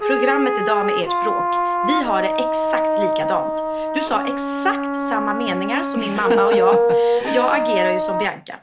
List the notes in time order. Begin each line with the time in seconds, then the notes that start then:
0.00 G#4
1.04 F4
2.04 D#4
4.13 C#4
6.20 A#3
7.25 D#4